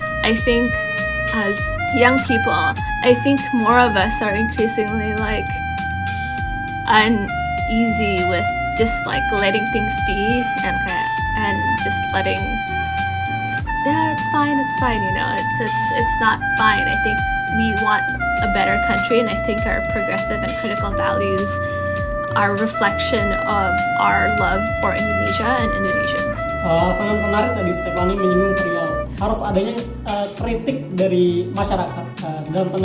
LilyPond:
\new Staff \with { instrumentName = "trumpet" } { \time 4/4 \tempo 4 = 66 dis''2 f''8 g''8 gis''4~ | gis''4 g''2. | f''2 g''2 | a''4 g''2 a''4~ |
a''2 g''2 | f''4 e''2 d''4~ | d''4 e''4 f''4 e''4 | d''4 e''2 d''4 | }